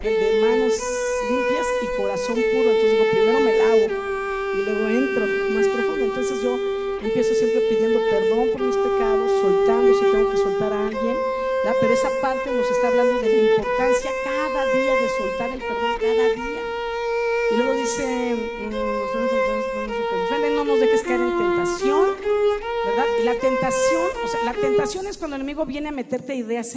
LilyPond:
\new Staff \with { instrumentName = "violin" } { \time 4/4 \tempo 4 = 77 a'4 b'2 a'4~ | a'4 g'2.~ | g'4 a'2 g'4~ | g'2 c''2 |
b'4 a'8 b'8 c''2 | ais'8 a'8 ais'2. | c''4. ais'4 a'8 f'4 | g'8 gis'8 ais'4 c''4 ais'8 gis'8 | }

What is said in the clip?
El de manos limpias y corazón puro. Entonces digo, primero me lavo y luego entro más profundo. Entonces yo empiezo siempre pidiendo perdón por mis pecados, soltando si tengo que soltar a alguien, pero esa parte nos está hablando de la importancia cada día de soltar el perdón, cada día. Y luego dice, mm, que ofenden, no nos dejes caer en tentación ¿verdad? Y la tentación, o sea, la tentación es cuando el enemigo viene a meterte ideas